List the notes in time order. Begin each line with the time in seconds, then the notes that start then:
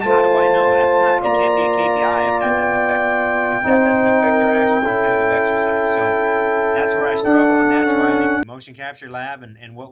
0.00 A3 F4 C5 A5
1.21 A#3 D5 A#5
2.40 B3 G5
3.62 C4 D#4 C5
4.23 A#4
4.82 C#4 E4 A4
7.24 D4 F#5
7.84 C#4